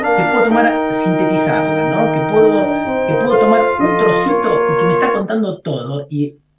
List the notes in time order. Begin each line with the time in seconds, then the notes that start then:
0.00 A#3 D4 A#4 F5
0.50 D#4 G5
1.43 D#3
2.37 D#4
2.60 D4
2.85 C4 C5
3.10 A#3
3.29 A3 F4 F5
3.79 F3 A4 D#5
4.25 A#3 A#4 C#5